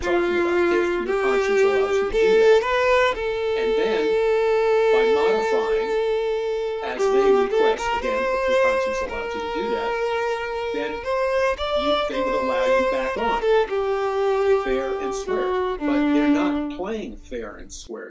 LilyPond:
\new Staff \with { instrumentName = "violin" } { \time 4/4 \tempo 4 = 114 f'2 g'2 | a'4 b'4 a'2~ | a'1~ | a'4~ a'16 g'4 a'8 ais'8 c''8.~ |
c''4~ c''16 ais'2~ ais'8.~ | ais'4 c''4 d''4 c''4~ | c''4 ais'8 a'8 g'2~ | g'4 fis'4 d'2 | }